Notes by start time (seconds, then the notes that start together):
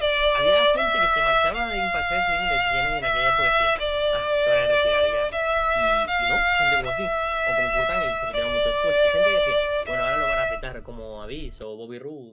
0.00 D5
0.76 E5
1.54 F5
3.01 E5
3.79 D5
5.31 E5
6.07 F5
6.84 E5
8.33 D5
9.86 E5